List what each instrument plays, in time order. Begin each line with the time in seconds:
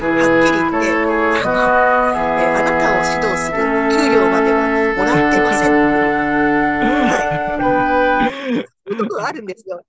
0.00 bassoon E3, clarinet E4, oboe G#4, flute B4
0.70 bassoon A3, oboe A4, flute C#5
1.07 oboe G#4
1.41 clarinet B3, bassoon B3, oboe F#4, flute D#5
2.12 bassoon E3, oboe G#4, flute E5
3.51 bassoon A3, clarinet C#4, oboe A4
4.94 bassoon D3, clarinet D4, flute F#5
6.91 bassoon D4
7.58 bassoon B3, oboe B4, flute G5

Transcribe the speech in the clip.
はっきり言って、あの、えー、あなたを指導する給料まではもらってませんっていう。はい。そういうところあるんですよ。